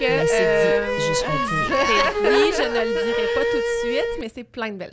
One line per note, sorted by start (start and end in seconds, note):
0.00 0.83 A#4
0.83 1.25 B4
1.26 1.47 C#5
1.48 1.69 D#5
1.70 2.11 C#5
2.11 2.53 G#4
2.53 4.21 A#4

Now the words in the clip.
Mais c'est euh, dit. Dire. c'est dit, je ne le dirai pas tout de suite, mais c'est plein de belles